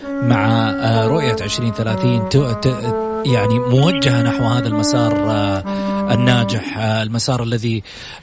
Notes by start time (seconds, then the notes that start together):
0.00 C#4
0.92 A3
1.38 G#3
1.86 F#3
2.35 G#3
2.82 A3
3.26 B3
3.75 C#4
4.68 D4
5.63 G3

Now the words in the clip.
مع آه، رؤية 2030 ت- ت- يعني موجهة نحو هذا المسار آه، الناجح المسار الذي